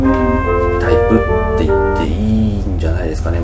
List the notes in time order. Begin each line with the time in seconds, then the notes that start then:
0.00 C4 D#4 G4 C5
0.44 A3 C4 F4
0.84 A#3 D5
1.05 G4
1.26 F#3 A3 A4
1.64 G3 D4 G4 A#4